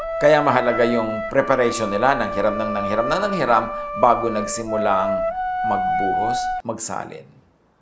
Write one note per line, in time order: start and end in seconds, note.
0.00 1.32 E5
1.34 4.64 D5
4.65 5.30 E5
5.30 6.60 F#5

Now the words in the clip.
Kaya mahalaga yung preparation nila ng hiram ng nang hiram ng nang hiram bago nagsimulang magbuhos, magsalin.